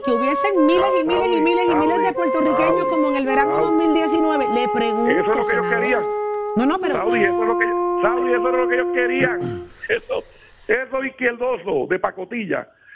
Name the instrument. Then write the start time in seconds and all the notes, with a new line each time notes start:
saxophone
0.00 C#5
0.53 C5
1.04 A#4
2.14 C5
3.23 G#4
6.73 F#4
6.99 F4